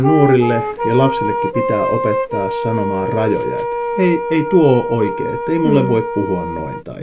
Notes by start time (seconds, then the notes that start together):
0.02 G4
0.37 G#4
0.76 A#4
1.52 C5
2.29 A#4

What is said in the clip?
nuorille ja lapsillekin pitää opettaa sanomaan rajoja. Että ei, ei tuo ole oikein, että ei mulle mm. voi puhua noin tai